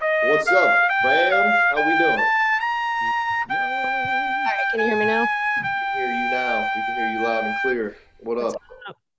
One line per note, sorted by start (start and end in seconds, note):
0.00 0.43 D#5
0.46 0.89 F5
0.89 1.31 G5
1.31 1.74 F5
1.76 2.17 G5
2.17 2.59 A5
2.59 3.46 A#5
3.48 4.77 G5
4.77 5.63 G#5
5.63 7.79 G5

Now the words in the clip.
What's up, fam? How we doing? Yo. All right, can you hear me now? We can hear you now. We can hear you loud and clear. What What's up,